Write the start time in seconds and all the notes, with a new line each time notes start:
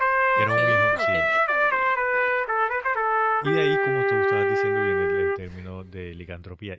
0.00 C5
0.48 D5
0.98 E5
1.47 D5
1.71 C5
1.96 B4
2.47 A4
2.69 B4
2.84 C5
2.95 A4
3.45 G4